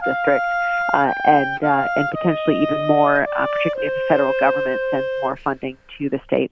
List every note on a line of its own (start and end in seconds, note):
0.00 1.05 F5
1.05 1.58 G5
1.61 2.13 F5
2.13 3.20 D#5
3.24 3.75 D5
3.75 5.35 C5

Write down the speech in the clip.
district, uh, and uh, and potentially even more, uh, particularly if the federal government sends more funding to the state.